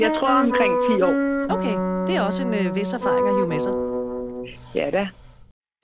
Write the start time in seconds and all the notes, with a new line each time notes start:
0.00 D#4
0.23 C#4
0.48 B3
1.00 C#4
1.48 F#3
3.00 B3
3.47 B2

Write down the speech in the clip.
Jeg tror omkring 10 år. Okay, det er også en øh, vis erfaring at hive med sig. Ja da.